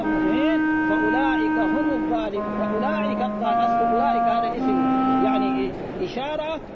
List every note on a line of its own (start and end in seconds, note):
0.00 2.26 D#4
2.31 3.41 G#3
3.41 4.54 A#3
4.57 5.70 C4